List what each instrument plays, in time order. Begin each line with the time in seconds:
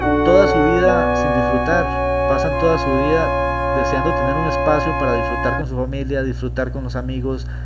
0.00 tuba D4, trombone F#4, horn A4, trumpet F#5
0.45 tuba C#4
0.83 tuba B3, horn D5, trumpet G#5
1.68 tuba C#4, horn C#5
2.51 trombone F4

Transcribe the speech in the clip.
toda su vida sin disfrutar, pasan toda su vida deseando tener un espacio para disfrutar con su familia, disfrutar con los amigos,